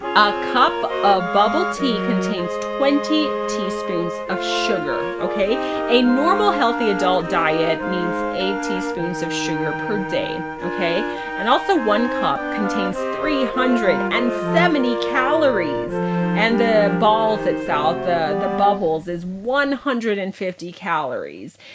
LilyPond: <<
  \new Staff \with { instrumentName = "clarinet" } { \time 4/4 \tempo 4 = 102 cis''4. dis''8 f''4 dis''4~ | dis''2.~ dis''16 f''8.~ | f''16 cis''8 d''8 dis''4 f''4.~ f''16~ | f''16 dis''4 f''2 g''8.~ |
g''2 gis''4 g''4 | gis''4 g''8 f''8 dis''4 f''4 | dis''4 d''2 c''4 | ais'4 c''2 d''4 | }
  \new Staff \with { instrumentName = "saxophone" } { \time 4/4 gis'4 ais'8 c''8 cis''2 | c''1~ | c''16 ais'8 gis'8 g'4 c''4 ais'8 gis'16~ | gis'16 g'4 c''4 ais'4.~ ais'16~ |
ais'1 | c''4 d''4 c''4. ais'8 | c''8 a'8 ais'2 a'4 | g'2 fis'4 g'4 | }
  \new Staff \with { instrumentName = "clarinet" } { \time 4/4 f'4. fis'8 gis'4 ais'4 | gis'2.~ gis'16 f'8.~ | f'4~ f'16 dis'2 d'8.~ | d'16 dis'2 d'4 dis'8.~ |
dis'2 f'4 dis'4~ | dis'4 d'4 g'4 f'4~ | f'2.~ f'8 dis'8 | d'4 dis'4 a4 b4 | }
  \new Staff \with { instrumentName = "cello" } { \time 4/4 cis'8 c'8 ais4 gis4 fis4 | gis2.~ gis16 a8.~ | a16 ais4 c'8 ais8 gis4 ais8.~ | ais16 c'8 ais8 gis4 ais4 dis8.~ |
dis2 d'4 dis'4 | c'4 b4 c'8 ais8 a8 g8 | a8 f8 ais4 ais,4 f4 | g8 f8 dis4 c4 g4 | }
>>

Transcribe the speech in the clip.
A cup of bubble tea contains 20 teaspoons of sugar, okay? A normal healthy adult diet needs 8 teaspoons of sugar per day, okay? And also one cup contains 370 calories and the balls itself, the the bubbles is 150 calories.